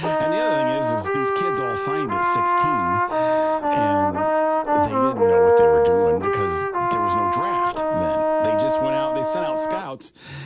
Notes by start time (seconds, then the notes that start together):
0.04 D#4
1.04 G4
2.09 F4
3.10 D#4
3.62 D4
4.14 D#4
4.66 D4
4.89 C4
5.17 A#3
6.22 G4
6.73 F4
7.74 D#4